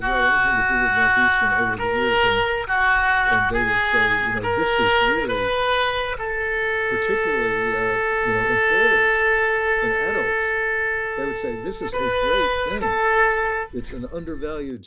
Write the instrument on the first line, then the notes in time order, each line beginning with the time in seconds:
oboe
0.00 F#4
1.78 A#4
2.67 F#4
3.53 G#4
4.43 A#4
5.28 B4
6.18 A4
11.92 B4
12.81 A4